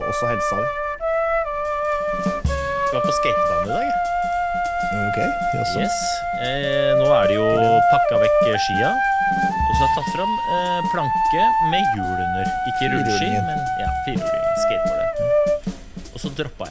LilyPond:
\new Staff \with { instrumentName = "flute" } { \time 4/4 \tempo 4 = 123 d''2 e''4 d''4~ | d''4 cis''4 d''4. f''8~ | f''1~ | f''4. d''4. dis''8 f''8~ |
f''8 d''4 g''2 a''8~ | a''8 ais''2 a''4. | g''8 fis''2.~ fis''8~ | fis''4 e''2 d''4 | }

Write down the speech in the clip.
også helsa di. Du var på skatebane i dag. Ok, jaså. Yes. Eh, nå er det jo pakka vekk skia. Og så har jeg tatt fram eh, planke med hjul under. Ikke rulleski, men ja, firehjuling. Skateboardet. Og så droppa